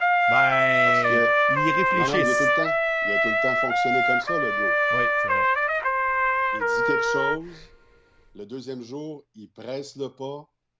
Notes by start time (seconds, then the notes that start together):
0.00 F5
0.50 E5
1.03 D5
1.55 C5
2.12 D5
2.64 E5
3.69 F5
4.26 D5
5.28 C5
5.55 D5
5.68 D#5
5.84 C5
6.60 A#4